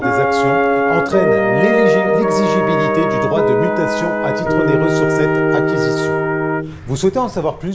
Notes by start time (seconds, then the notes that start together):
0.00 C#4 G#4 F5
1.08 G3 A#3 A#4 D#5
2.20 D#4 C#5
3.31 G#3 G#4 B4
4.45 D#3 G4 A#4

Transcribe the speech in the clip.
des actions entraîne l'exigibilité du droit de mutation à titre onéreux sur cette acquisition. Vous souhaitez en savoir plus